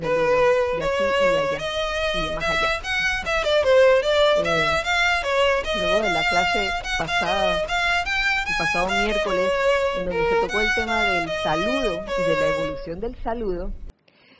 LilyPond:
\new Staff \with { instrumentName = "violin" } { \time 4/4 \tempo 4 = 149 b'2 cis''2 | dis''2 e''4 fis''4 | e''8 d''8 c''4 d''4 e''4 | f''4 cis''4 dis''4 f''4~ |
f''4 fis''8 f''8 dis''4 f''4 | g''4 gis''4 f''8 dis''8 cis''4~ | cis''4 ais'4 fis''4 f''4 | dis''2 cis''2 | }